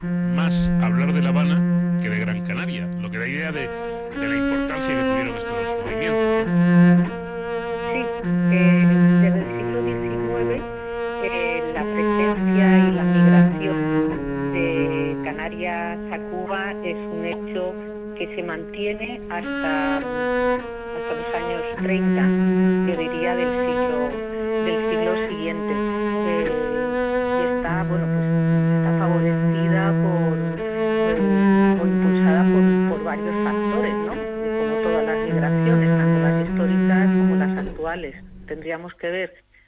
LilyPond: \new Staff \with { instrumentName = "cello" } { \time 4/4 \tempo 4 = 51 f2. ais8 cis'8 | c'8 ais8 a8 f8 ais4 f4 | ais,4 ais4 gis8 fis8 f8 dis8 | cis4 gis2.~ |
gis8 cis'8 b8 ais4 fis4 b8~ | b8 a4 gis4 b4 e8~ | e2 a8 g8 fis4 | gis4 a4 e4 fis4 | }